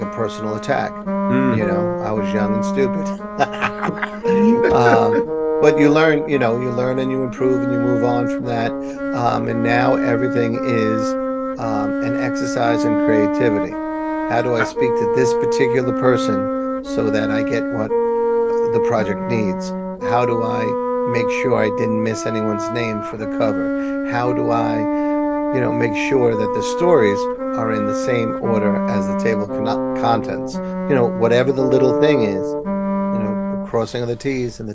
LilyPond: \new Staff \with { instrumentName = "bassoon" } { \time 4/4 \tempo 4 = 57 gis4 g8 f8 g4 gis4 | ais4 dis4 gis4 cis'4 | cis8 cis'16 cis16 cis'4 c'4 cis'4 | d'4 dis'4 ais4 c'4 |
cis'4 ais4 fis4 b4~ | b4 e'4 cis'4 d'4~ | d'4 b4 c'4 g4 | c4 fis4 d4 g4 | }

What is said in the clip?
a personal attack. Mm. You know, I was young and stupid. uh, but you learn, you know, you learn and you improve and you move on from that. Um, and now everything is um, an exercise in creativity. How do I I- speak to this particular person so that I get what uh, the project needs? How do I make sure I didn't miss anyone's name for the cover? How do I, you know, make sure that the stories are in the same order as the table con- contents? You know, whatever the little thing is, you know, the crossing of the T's and the